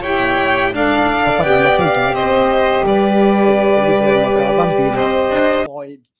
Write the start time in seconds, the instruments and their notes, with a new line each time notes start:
0.00 double bass E4, saxophone G4, violin C#5 G5
0.72 double bass D4, saxophone A4, violin D5 F5
1.41 double bass B3, saxophone G4, violin G5
1.79 violin F5
2.11 double bass C4, violin C5 D#5
2.83 double bass G3, violin B4 D5
4.95 double bass C4, violin C5 D#5
5.30 double bass D4